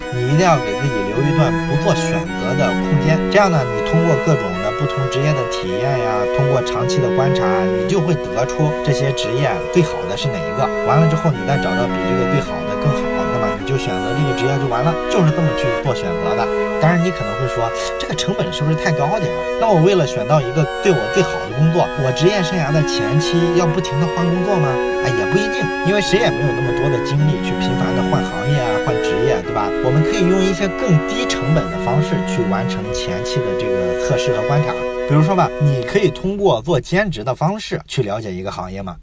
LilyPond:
<<
  \new Staff \with { instrumentName = "violin" } { \time 4/4 \tempo 4 = 53 fis''4 gis''4 fis''8 e''4.~ | e''4 dis''4 cis''4 dis''4~ | dis''4 e''4 fis''8 e''8 dis''8 e''8 | fis''4 dis''8 cis''8 e''2 |
dis''2 fis''4 gis''4~ | gis''4 ais''8 gis''2~ gis''8 | fis''2 e''2~ | e''4 dis''2. | }
  \new Staff \with { instrumentName = "violin" } { \time 4/4 b'2 ais'4 b'4 | cis''4 b'4 ais'4 b'4~ | b'2 ais'4 b'4 | fis'2 b'4 cis''4 |
b'2 cis''4 dis''4 | cis''2.~ cis''8 b'8 | ais'4 b'8 a'8 gis'4 fis'4 | ais'4 b'2. | }
  \new Staff \with { instrumentName = "viola" } { \time 4/4 dis'4 e'8 dis'8 cis'4 gis'4 | fis'1~ | fis'4 gis'4 cis'4 b4 | cis'4 dis'4 gis'4 fis'4~ |
fis'1 | f'4 fis'2 f'4 | cis'4 dis'4 e'4 cis'4 | fis'1 | }
  \new Staff \with { instrumentName = "cello" } { \time 4/4 b4 e4 fis4 gis4 | ais4 b4 fis4 b4 | ais4 gis4 fis4 gis4 | ais4 b8 ais8 gis4 ais4 |
b2 ais4 b4 | cis'8 b8 ais8 b8 cis'4 cis4 | fis4 b4 cis'4 ais4 | fis4 b2. | }
>>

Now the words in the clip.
你一定要给自己留一段不做选择的空间。这样呢，你通过各种的不同职业的体验呀，通过长期的观察，你就会得出这些职业最好的是哪一个。完了之后，你再找到比这个最好的更好，那么你就选择这个职业就完了，就是这么去做选择的。当然，你可能会说，这个成本是不是太高点儿？那我为了选到一个对我最好的工作，我职业生涯的前期要不停的换工作吗？哎，也不一定，因为谁也没有那么多的精力去频繁的换行业啊、换职业，对吧？我们可以用一些更低成本的方式去完成前期的这个测试和观察。比如说吧，你可以通过做兼职的方式去了解一个行业嘛。